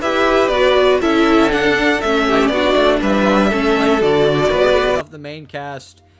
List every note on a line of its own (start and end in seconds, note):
0.00 0.48 E4
0.00 0.53 G4
0.00 1.00 B4
0.00 0.48 E5
0.48 0.98 B3
0.48 1.01 F#4
0.48 0.98 D5
1.00 1.52 C#4
1.00 1.49 E4
1.00 2.25 A4
1.00 1.51 E5
1.49 1.99 D4
1.49 2.02 D4
1.49 2.01 F#5
2.01 2.49 A3
2.01 2.54 C#4
2.01 2.47 E5
2.27 2.52 G4
2.47 2.74 B3
2.47 3.00 F#4
2.47 2.97 D5
2.54 3.50 D4
2.75 3.00 A3
3.00 3.52 G3
3.00 3.49 B4
3.00 4.02 E5
3.49 4.01 A3
3.49 3.99 C#4
3.49 4.49 A4
3.99 4.49 D3
3.99 4.99 F#4
3.99 5.01 D5
4.49 4.99 B3
4.49 4.99 B4